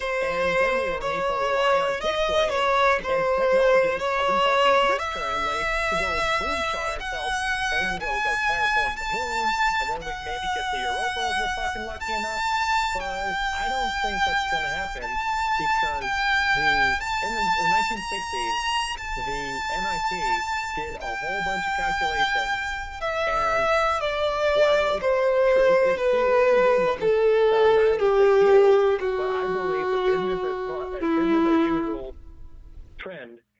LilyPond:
\new Staff \with { instrumentName = "violin" } { \time 4/4 \tempo 4 = 60 c''4 cis''4 dis''8 cis''8 c''4 | cis''4 e''2 fis''4 | gis''4 a''4 fis''2 | a''4 g''2 a''4 |
g''4 a''4 ais''4 a''4~ | a''4 g''2 e''4 | d''4 c''4 b'4 a'4 | g'4 fis'2 e'4 | }